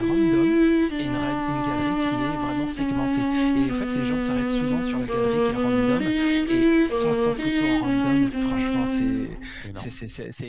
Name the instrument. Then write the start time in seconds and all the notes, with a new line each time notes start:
viola
0.00 E4
0.90 D4
2.77 C#4
3.68 B3
5.08 A#3
5.53 B3
6.00 D#4
6.47 E4
6.89 A#3
7.38 D#4
7.83 C#4
8.32 C4